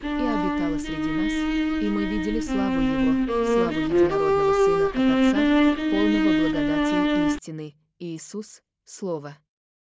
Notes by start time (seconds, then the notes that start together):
0.03 D4
0.84 D#4
2.47 C4
3.28 A#3
3.70 D#4
3.90 F3
4.09 G4
4.94 C4
5.34 D4
5.76 D#4
6.54 D4